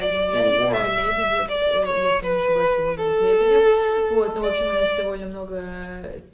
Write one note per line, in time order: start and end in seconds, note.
0.00 0.73 D5
0.73 1.47 E5
1.48 1.85 D5
1.85 2.22 C#5
2.22 2.96 B4
2.96 4.42 A4
4.42 5.16 D5